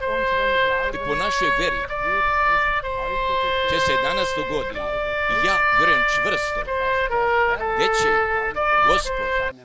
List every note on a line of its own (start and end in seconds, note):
0.00 0.92 C5
0.92 1.87 C#5
1.88 2.82 D5
2.82 4.73 C5
4.74 6.65 D5
6.66 7.09 C5
7.09 7.57 A#4
7.59 8.54 A4
8.55 9.02 D5
9.05 9.52 C5